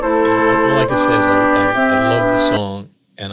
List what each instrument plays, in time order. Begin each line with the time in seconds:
0.00 bassoon A3, clarinet E4, oboe A4, flute C5
0.87 bassoon B3, clarinet D4, oboe G4, flute D5
1.73 clarinet C4, bassoon C4, flute E5
2.16 bassoon B3, clarinet D4